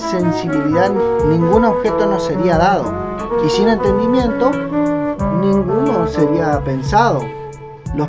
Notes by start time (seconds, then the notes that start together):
0.00 E4
0.21 D#4
0.46 C#4
0.71 B3
0.93 A#3
1.38 B3
1.85 E3
2.32 F#3
2.81 G#3
3.28 A#3
3.76 B3
4.24 C#4
4.70 D4
5.17 G3
5.66 A3
6.11 D3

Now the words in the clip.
sensibilidad ningún objeto nos sería dado. Y sin entendimiento ninguno sería pensado. Los